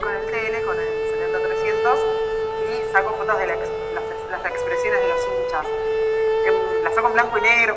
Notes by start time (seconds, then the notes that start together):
0.00 A4
4.49 B4
5.63 A4
7.29 A#4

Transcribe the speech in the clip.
con el tele, con el 70-300, y saco fotos de la, las, expresiones de los hinchas. En, las saco en blanco y negro,